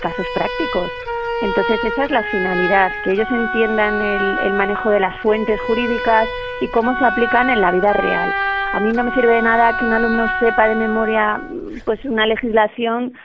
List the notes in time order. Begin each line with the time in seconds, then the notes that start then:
0.00 B4
1.05 A#4
2.09 G#4
3.16 F#4
5.26 B4
6.81 F#4
7.88 G4
8.94 F#4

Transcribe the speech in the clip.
casos prácticos. Entonces, esa es la finalidad, que ellos entiendan el, el manejo de las fuentes jurídicas y cómo se aplican en la vida real. A mí no me sirve de nada que un alumno sepa de memoria pues una legislación,